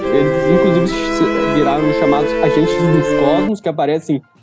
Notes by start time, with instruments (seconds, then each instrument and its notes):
0.00 cello C3, viola E4, violin G4 C5
0.87 cello G#3, violin B4 E5
1.76 cello A3, violin A4 C5
2.19 violin B4
2.62 cello D3, viola F4, violin C5
3.08 viola D4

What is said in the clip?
Eles, inclusive, viraram os chamados agentes dos cosmos, que aparecem